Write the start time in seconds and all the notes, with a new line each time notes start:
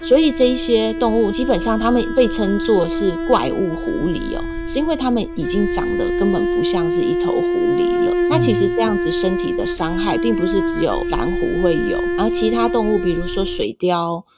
0.00 E4
5.40 F4
9.78 E4
10.88 F4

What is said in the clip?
所以这一些动物基本上它们被称作是怪物狐狸哦，是因为它们已经长得根本不像是一头狐狸了。那其实这样子身体的伤害并不是只有蓝狐会有，然后其他动物比如说水貂。